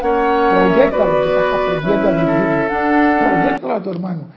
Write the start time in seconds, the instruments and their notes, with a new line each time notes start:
0.00 bassoon A#3, clarinet C#4, oboe C#5, flute F#5
0.68 flute E5
0.90 bassoon B3, clarinet F#4, oboe B4, flute D5
1.81 bassoon C#4, clarinet E4, flute E5
2.26 oboe A4
2.68 clarinet D4, bassoon D4, flute F#5
3.16 clarinet C#4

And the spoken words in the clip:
Proyectalo que estás aprendiendo a dirigirlo. Proyectalo a tu hermano.